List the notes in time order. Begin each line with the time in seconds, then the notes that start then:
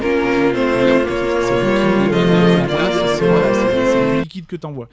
0.00 A#3 C#4 F4 A#4
0.53 A3 C4 C5
1.04 A#3 C#5
1.61 G3
2.11 F3 A3 D#5
2.65 A#3 D5
3.18 F3 A3 C5
3.40 G3 A#3
3.71 A3 C4